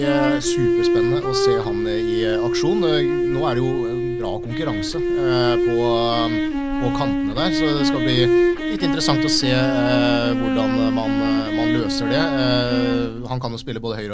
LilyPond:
\new Staff \with { instrumentName = "viola" } { \time 4/4 \tempo 4 = 147 d'4 f'2 g'4 | f'1~ | f'2. dis'4 | f'2. dis'4 |
cis'2 dis'4 cis'8 dis'8 | f'4 dis'8 cis'8 dis'4 cis'4~ | cis'4 c'2 cis'4 | dis'4 cis'2 c'4 | }